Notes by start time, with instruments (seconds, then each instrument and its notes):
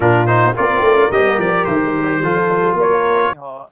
0.00 tuba A#2, trombone D4, horn F4, trumpet A#4
0.26 trombone D#4, trumpet C5
0.54 tuba A#3, trombone F4, horn A#4, trumpet D5
0.80 tuba A3
1.10 tuba G3, trombone G4, trumpet D#5
1.38 tuba F3, trumpet D5
1.64 tuba D#3, trumpet C5
2.22 tuba F3, trombone F4, horn A4
2.74 tuba A#3, horn A#4
2.80 trumpet C#5